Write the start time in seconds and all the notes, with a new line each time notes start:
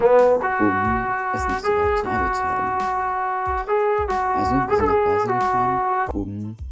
0.00 B3
0.42 F#4
1.63 G#4
2.04 F#4
3.67 G#4
4.08 F#4
4.68 G#4
4.79 A4
4.88 G#4
5.28 F#4